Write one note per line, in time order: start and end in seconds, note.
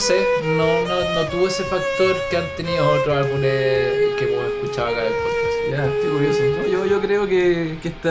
0.00 0.41 B4
0.41 0.85 A#4
0.85 1.28 D#5
1.28 2.61 C#5
2.63 3.08 C5
3.09 4.85 G#4
4.85 5.74 A#4
5.76 7.10 G#4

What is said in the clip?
sé, no, no, no tuvo ese factor que han tenido otros álbumes que hemos escuchado acá en el podcast. ya, qué curioso. No, yo, yo creo que, que este